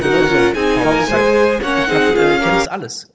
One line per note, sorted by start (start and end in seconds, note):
0.00 0.27 D#4
0.00 0.28 F#4
0.00 0.54 A#4
0.00 0.53 F#5
0.27 0.53 C#4
0.27 0.54 F4
0.54 0.81 C4
0.54 1.07 D#4
0.54 0.81 G#4
0.54 1.60 G#5
0.82 1.06 A#3
0.82 1.07 A#4
1.06 1.60 G#3
1.06 1.62 G#4
1.06 1.60 C5
1.62 1.88 A#3
1.62 1.87 C#4
1.62 1.88 C#5
1.62 2.15 F#5
1.87 2.14 C4
1.87 2.13 D#4
1.87 2.40 G#4
2.13 2.66 C#4
2.13 2.39 F4
2.13 2.66 F5
2.40 2.66 G4
2.40 2.66 A#4